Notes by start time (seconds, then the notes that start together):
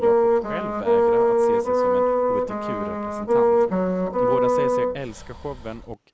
0.00 A#3
0.42 G#3
0.84 A#3
1.63 B3
2.48 G#3
3.26 A#3
3.70 F#3
4.11 B3